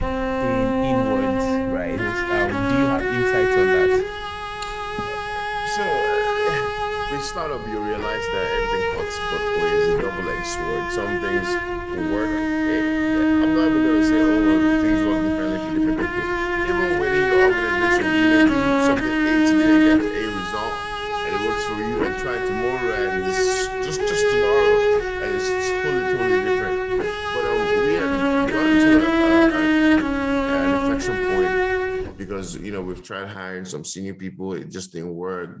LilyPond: \new Staff \with { instrumentName = "cello" } { \time 4/4 \tempo 4 = 60 c'2 f'8 cis'8 fis'4 | gis'1 | ais'4 gis'4 f'2 | dis'1 |
f'4 fis'8 f'8 dis'8 cis'8 dis'4 | gis'2 fis'2 | gis'4 fis'2 gis'4 | cis'8 dis'8 e'8 dis'8 cis'4 fis'4 | }